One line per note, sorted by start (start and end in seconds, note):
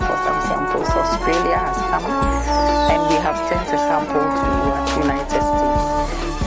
0.00 0.81 F#4
0.82 1.21 E4
1.21 2.02 F#4
2.06 2.44 C#4
2.44 3.25 D4
3.25 3.65 E4
3.66 4.06 D4
4.06 5.27 C#4
5.27 6.08 D4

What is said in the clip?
for some samples. Australia has come. And we have sent a sample to the United States.